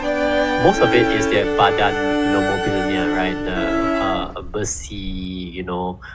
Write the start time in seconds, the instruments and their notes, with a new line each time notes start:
0.00 cello B3, viola D4, violin D5 G5
0.71 cello C#4, viola E4, violin A4
1.42 viola D4, cello D4, violin F#5
3.53 cello C#4, viola E4, violin E5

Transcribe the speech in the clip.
most of it is the badan you know mobilnya right the uh, besi you know